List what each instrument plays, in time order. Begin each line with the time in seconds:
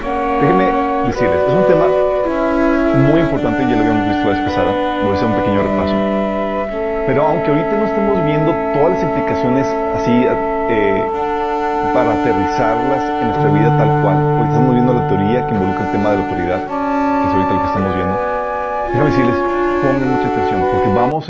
0.00 double bass A#3, viola C#4, saxophone C#5, flute F#5
1.12 double bass B3, viola F#4, saxophone B4, flute D5
2.24 double bass C#4, viola E4, flute E5
2.79 saxophone A4
3.34 viola D4, double bass D4, flute F#5
4.45 double bass B3, saxophone B4
5.55 double bass G3, flute E5
6.68 double bass A3, viola C#4, saxophone A4
11.11 double bass D4, viola D4, flute F#5
13.35 double bass D3
15.59 double bass D4, viola F#4
16.66 double bass C#4, saxophone D5, flute A5
17.79 double bass B3, flute G#5
18.85 double bass C#4, viola F4
18.94 saxophone C#5
19.46 double bass D4
19.99 viola F#4, saxophone A4, flute F#5
20.58 saxophone B4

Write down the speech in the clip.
déjenme decirles, es un tema muy importante, ya lo habíamos visto la vez pasada, voy a hacer un pequeño repaso. Pero aunque ahorita no estemos viendo todas las implicaciones así eh, para aterrizarlas en nuestra vida tal cual, ahorita estamos viendo la teoría que involucra el tema de la autoridad, que es ahorita lo que estamos viendo, déjame decirles, pongan mucha atención, porque vamos